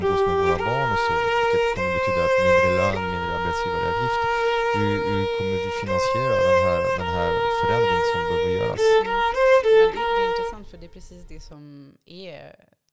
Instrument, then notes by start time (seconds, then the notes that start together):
violin
0.00 G4
0.59 A#4
1.76 C5
2.94 A#4
5.86 C5
6.98 A#4
8.76 A4
9.05 A#4
9.34 C5
9.63 A4
9.95 A#4